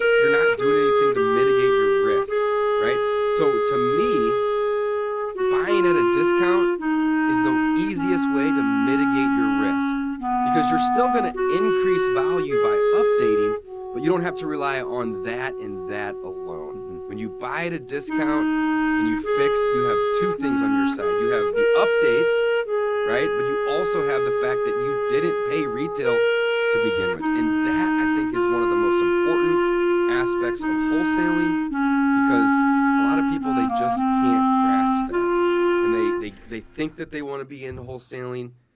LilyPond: \new Staff \with { instrumentName = "clarinet" } { \time 4/4 \tempo 4 = 53 ais'8 gis'8 g'4 gis'2~ | gis'8. fis'16 f'4 dis'4 cis'4~ | cis'4 b4 fis'4 gis'4 | fis'1 |
dis'4 gis'4 cis'8 gis'8 ais'4 | gis'2. ais'4 | dis'4 f'2 dis'4 | cis'4. c'16 ais16 c'4 f'4 | }